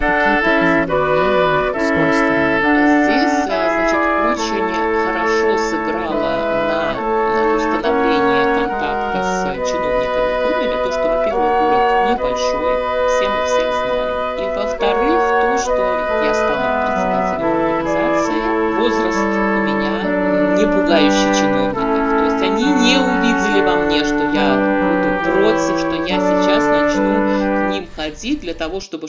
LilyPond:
<<
  \new Staff \with { instrumentName = "flute" } { \time 4/4 \tempo 4 = 69 fis''8 e''8 d''4 e''4 fis''4 | e''8 d''8 cis''2 e''4 | cis''4 fis''2 dis''4~ | dis''8 e''8 fis''4 dis''2~ |
dis''8 e''8 fis''4 dis''4 e''4~ | e''8 d''8 cis''2 d''4 | b'4 a'2. | b'4 cis''4 d''4 b'4 | }
  \new Staff \with { instrumentName = "oboe" } { \time 4/4 a'4 b'4 a'2 | gis'4 a'2 b'4 | a'4 cis''4 ais'4 b'4~ | b'4 cis''4 b'2~ |
b'4 cis''4 b'2 | a'8 gis'8 a'2. | g'4 e'4 fis'2 | g'2 a'4. g'8 | }
  \new Staff \with { instrumentName = "clarinet" } { \time 4/4 d'8 e'8 fis'4 e'4 d'8 cis'8 | e'1~ | e'8 dis'8 cis'4 fis'2~ | fis'1~ |
fis'2. b4 | e'2. d'4~ | d'4 cis'4 d'8 cis'8 d'4~ | d'4 e'4 d'2 | }
  \new Staff \with { instrumentName = "bassoon" } { \time 4/4 d'8 cis'8 b4 cis'4 d'4 | e'4 a2 gis4 | a4 ais4 gis8 fis8 b4~ | b4 ais4 b2~ |
b4 ais4 b8 a8 gis8 fis8 | e4 a4 g4 fis4 | g4 a4 fis4 d4 | g8 fis8 e4 fis8 d8 g4 | }
>>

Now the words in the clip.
какие-то изменения с той стороны? Здесь, э, значит, очень хорошо сыграла на установление контакта с чиновниками чиновниками Гомеля, то, что, во-первых, город небольшой, все мы всех знаем. И, во-вторых, то, что я стала председателем организации, возраст у меня не пугающий чиновников. То есть они не увидели во мне, что я буду против, что я сейчас начну к ним ходить для того, чтобы